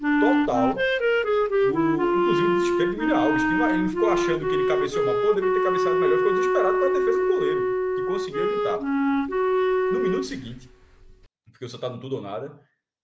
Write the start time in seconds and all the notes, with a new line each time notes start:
0.00 D4
0.49 C4
0.75 C5
1.00 A#4
1.24 G#4
1.49 G4
1.73 E4
1.97 F4
2.96 D#4
3.92 F4
4.39 F#4
4.89 G#4
5.38 F#4
8.30 G#4
8.79 C#4
9.28 F#4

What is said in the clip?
total do, inclusive, o desespero do William Alves, que não, ele não ficou achando que ele cabeceou mal, pô, deveria ter cabeceado melhor, ficou desesperado com a defesa do goleiro, que conseguiu evitar. No minuto seguinte, porque você está no tudo ou nada,